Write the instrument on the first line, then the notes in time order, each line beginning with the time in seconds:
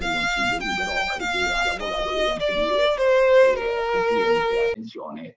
violin
0.01 F5
0.60 G5
1.19 F5
1.79 D#5
2.39 D5
2.97 C5
3.55 A#4